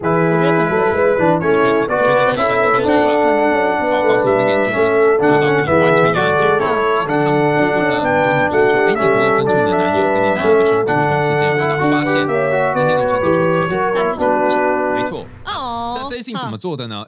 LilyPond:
<<
  \new Staff \with { instrumentName = "trumpet" } { \time 4/4 \tempo 4 = 127 b'2. cis''4 | d''4 e''4 fis''2~ | fis''4 e''2 fis''4 | e''4 d''4 cis''4 fis''4~ |
fis''4 g''4 fis''4 e''4 | d''8 e''2~ e''8 fis''4~ | fis''2 e''4 d''8 cis''8~ | cis''2 b'2 | }
  \new Staff \with { instrumentName = "horn" } { \time 4/4 gis'4. a'8 b'4 e'4 | b'4 a'2. | b'2 a'2 | gis'4 a'2.~ |
a'4 b'4 fis'8 g'8 a'4~ | a'4 b'4 a'2~ | a'4. b'8 cis''4 b'4~ | b'4 ais'4 fis'2 | }
  \new Staff \with { instrumentName = "trombone" } { \time 4/4 e'2~ e'8 d'8 cis'4 | fis'4 e'4 d'2~ | d'2 cis'4 d'8 cis'8 | b4 fis'4 e'4 d'4~ |
d'2. cis'4 | d'2 cis'4 d'4~ | d'8 e'8 fis'8 g'4 fis'4. | g'4 fis'8 e'8 d'2 | }
  \new Staff \with { instrumentName = "tuba" } { \time 4/4 e4. fis8 gis8 e8 a4 | b4 cis'4 d'4. cis'8 | b8 a8 g4 a4 d4 | e4 fis8 gis8 a4 d4 |
d'8 cis'8 b4 a4 g4 | fis4 g4 a4 d4~ | d4 d'4 ais4 b4 | e4 fis4 b2 | }
>>